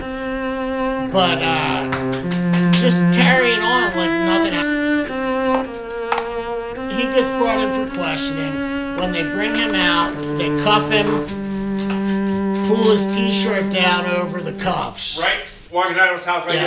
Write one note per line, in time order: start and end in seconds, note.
0.00 1.10 C4
1.10 2.22 C3
2.22 3.36 F3
3.36 3.92 F4
3.92 4.49 E4
4.50 5.06 D4
5.08 5.64 C4
5.64 6.76 A#3
6.76 7.87 C4
7.87 9.01 C#4
9.04 10.14 D4
10.14 11.27 D3
11.27 14.66 G3